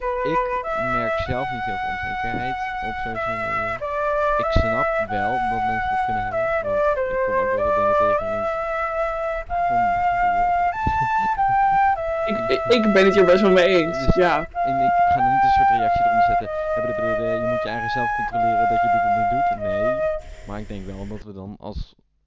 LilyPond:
\new Staff \with { instrumentName = "flute" } { \time 4/4 \tempo 4 = 95 b'4 e''4 fis''2~ | fis''4 e''4 d''4 e''4 | fis''2 e''8 d''8 c''4 | d''4 e''2 f''4~ |
f''4 a''4 g''4 e''4~ | e''2. f''4 | g''4 f''4 dis''2 | gis''4 f''2 dis''4 | }